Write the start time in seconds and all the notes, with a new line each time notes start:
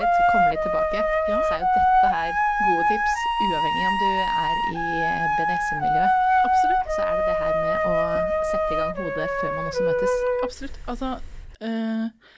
0.00 F5
0.53 D#5
1.58 F#5
2.11 G#5
3.14 A#5
4.74 G#5
5.79 F#5
6.85 D#5
8.94 C#5
9.73 B4